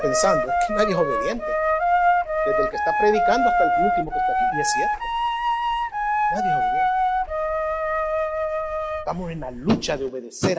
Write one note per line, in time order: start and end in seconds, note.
0.00 0.45 D#5
0.46 0.67 F5
0.67 0.88 D#5
0.88 1.34 C#5
1.38 1.79 D#5
1.79 2.24 F5
2.25 2.70 D#5
2.73 3.13 G#5
3.13 4.04 F5
4.09 4.51 F#5
4.51 4.96 G#5
4.99 5.90 A#5
5.91 6.35 G#5
6.35 7.26 F#5
7.27 9.08 D#5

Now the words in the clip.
pensando, es que nadie es obediente. Desde el que está predicando hasta el último que está aquí. Y es cierto. Nadie es obediente. Estamos en la lucha de obedecer